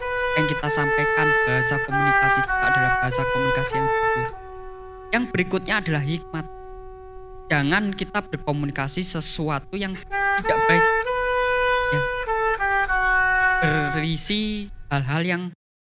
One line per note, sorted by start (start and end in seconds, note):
0.00 0.61 B4
0.65 1.88 A4
1.90 2.47 G4
2.47 3.08 F#4
3.11 3.70 B4
3.70 4.31 A4
4.31 10.10 F#4
10.10 10.40 G4
10.43 11.05 A4
11.05 12.26 B4
12.26 12.57 A4
12.58 12.87 G4
12.87 14.09 F#4